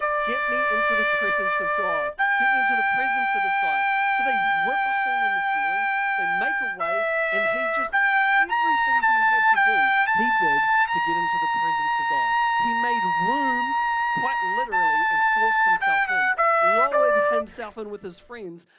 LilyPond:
\new Staff \with { instrumentName = "trumpet" } { \time 4/4 \tempo 4 = 110 d''1 | g''1~ | g''1~ | g''8 e''2 g''4 ais''8~ |
ais''8 a''4 g''4 a''4. | ais''1~ | ais''2. a''4~ | a''4 g''8 fis''8 e''4 d''4 | }